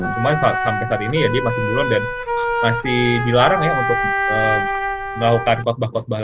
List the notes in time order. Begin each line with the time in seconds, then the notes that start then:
0.00 F#4
1.14 B4
2.26 A#4
2.83 G#4
3.38 G4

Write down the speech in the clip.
cuman sampai saat ini ya dia masih buron dan masih dilarang ya untuk uh, melakukan khotbah-khotbah